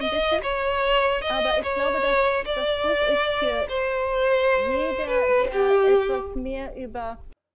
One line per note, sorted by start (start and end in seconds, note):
0.00 0.41 D#5
0.42 1.21 C#5
1.21 1.62 D#5
1.63 2.44 C#5
2.45 3.67 D5
3.68 5.07 C5
5.07 5.47 B4
5.52 6.33 G4